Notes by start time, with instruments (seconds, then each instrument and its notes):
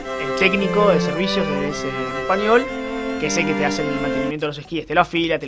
0.00 cello C4, viola G4, violin C5 E5
0.58 cello F3, viola A4, violin D5
1.11 cello G3, viola G4, violin B4
1.69 cello C3, violin C5 E5
2.11 cello C4
2.25 cello A#3
2.67 cello A3, viola C4, violin F5
3.21 cello G3, viola D4, violin A#4
3.76 cello A3, viola C4, violin C5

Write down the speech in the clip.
el técnico de servicios, es en español que es el que te hace el mantenimiento de los esquíes, te lo afila, te